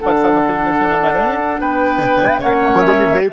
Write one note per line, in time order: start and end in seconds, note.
0.00 0.81 D3
0.00 2.40 D4
0.00 1.60 A4
0.00 1.60 F#5
0.81 1.60 D4
1.60 2.40 B3
1.60 2.40 B4
1.60 2.40 G5
2.40 3.21 A#3
2.40 3.20 C#4
2.40 3.20 C#5
2.40 2.80 F#5
2.80 3.20 E5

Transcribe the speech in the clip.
passava naquele desenho do Homem-Aranha. né? Aí Quando ele veio